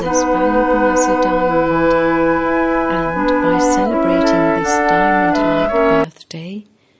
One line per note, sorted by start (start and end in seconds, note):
0.00 1.65 B3
0.00 1.46 D#4
0.00 4.22 B4
0.00 1.68 F#5
1.46 3.11 E4
1.68 2.41 E3
1.68 3.51 G#5
2.43 3.13 E4
3.13 3.86 B3
3.13 3.87 D4
3.51 3.85 F#5
3.85 4.61 C#4
3.85 4.59 E4
3.85 4.58 E5
4.22 5.32 A4
4.59 5.69 D4
4.59 5.36 D4
4.59 5.33 F#5
5.32 5.71 G#3
5.32 5.68 B4
5.32 6.04 E5
5.68 6.04 A#3
5.68 6.04 C#4
5.68 6.04 C#5